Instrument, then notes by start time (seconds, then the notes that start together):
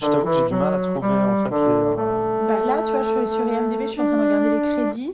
bassoon
0.01 D3
0.24 E3
0.50 F#3
1.01 G3
1.49 D3
1.96 A3
3.96 D4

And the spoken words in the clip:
Je t'avoue que j'ai du mal à trouver en fait les. Bah, là, tu vois, je suis sur IMDb, je suis en train de regarder les crédits.